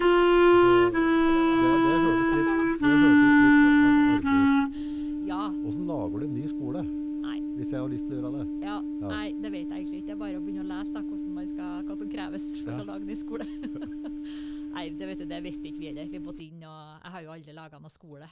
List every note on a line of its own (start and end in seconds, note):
0.00 0.91 F4
0.91 2.79 E4
2.80 4.20 D4
4.21 4.66 C#4
4.66 16.38 D4